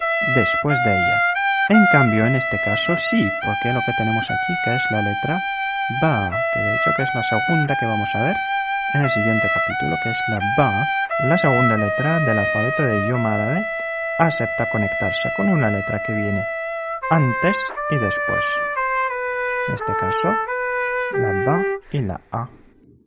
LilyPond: \new Staff \with { instrumentName = "trumpet" } { \time 4/4 \tempo 4 = 88 e''4 f''4 g''8 f''8 e''4~ | e''4 g''4~ g''16 fis''4 g''8.~ | g''4~ g''16 e''4 fis''4 g''8.~ | g''4~ g''16 e''4 fis''4 g''8.~ |
g''16 e''4 dis''2 e''8.~ | e''1~ | e''4 c''4 d''4. c''8 | b'4 a'4 b'4 g'4 | }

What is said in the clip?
después de ella. En cambio, en este caso sí, porque lo que tenemos aquí, que es la letra Ba, que de hecho que es la segunda que vamos a ver en el siguiente capítulo, que es la Ba, la segunda letra del alfabeto de idioma árabe, acepta conectarse con una letra que viene antes y después. En este caso, la Ba y la A.